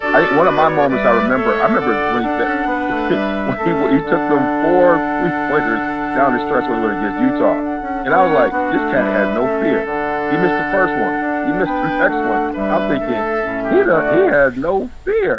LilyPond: <<
  \new Staff \with { instrumentName = "flute" } { \time 4/4 \tempo 4 = 134 d''2 e''2 | fis''2. e''4~ | e''4 fis''2.~ | fis''1~ |
fis''8 e''8 fis''2. | e''2 fis''2~ | fis''2 g''4 fis''4 | e''2. d''4 | }
  \new Staff \with { instrumentName = "oboe" } { \time 4/4 a'4 b'8 cis''8 d''4 cis''4 | d''4 a'4 b'2 | a'1~ | a'1~ |
a'2 cis''4 fis'4 | b'4 a'2.~ | a'2 b'4 fis'4 | b'4 a'4. g'8 fis'4 | }
  \new Staff \with { instrumentName = "clarinet" } { \time 4/4 fis'2 b'4 a'4~ | a'4 d'2. | cis'4 d'2.~ | d'1~ |
d'2 cis'4 d'4~ | d'4 cis'4 d'2~ | d'1~ | d'2 cis'4 a4 | }
  \new Staff \with { instrumentName = "bassoon" } { \time 4/4 d'8 cis'8 b4 g4 a4 | d4 d'8 cis'8 b8 a8 g4 | a4 d2.~ | d1 |
d'4. cis'8 b8 ais8 b8 a8 | g4 a4 d2~ | d4 d'4 b4 a4 | g4 a4 a,4 d4 | }
>>